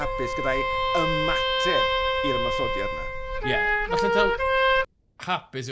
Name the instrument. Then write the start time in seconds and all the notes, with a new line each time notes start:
oboe
0.00 C5
3.41 G#4
3.88 A#4
4.38 C5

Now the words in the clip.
hapus gyda'i ymateb i'r masodiad yna. Ie, yeah, falle taw hapus